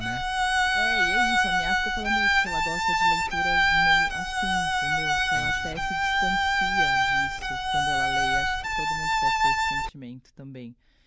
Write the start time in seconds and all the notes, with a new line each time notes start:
0.00 F#5
2.04 G5
2.45 A5
3.30 G5
4.09 F#5
5.76 G5
7.40 F#5
8.63 A5